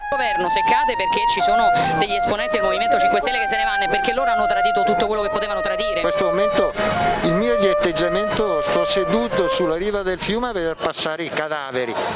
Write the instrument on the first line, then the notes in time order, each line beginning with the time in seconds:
flute
0.00 G#5
0.44 A5
0.92 A#5
1.38 F5
1.82 G5
2.08 F5
2.35 D#5
2.76 F5
3.23 G5
4.16 F5
5.11 D#5
6.02 D5
6.74 D#5
6.93 F5
7.20 D#5
7.41 D5
7.89 D#5
8.36 D5
9.29 C5